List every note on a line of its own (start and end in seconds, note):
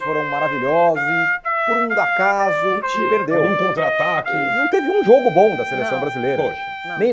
0.00 0.94 C5
0.94 1.42 F5
1.43 1.89 E5
1.89 2.36 F5
2.38 2.82 D5
2.82 3.29 C5
3.29 3.76 D5
3.76 4.23 D#5
4.24 4.72 F5
4.72 7.08 G5